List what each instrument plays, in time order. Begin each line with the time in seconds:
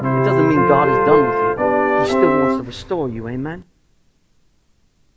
0.00 tuba C3, trombone E4, horn G4, trumpet C5
0.53 tuba F3, trombone F4, horn A4
0.82 tuba G3
1.05 tuba A3
1.57 tuba B3, trombone D4, horn G4, trumpet D5
2.07 tuba C4, trombone C4, trumpet E5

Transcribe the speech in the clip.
it doesn't mean God is done with you. He still wants to restore you. Amen?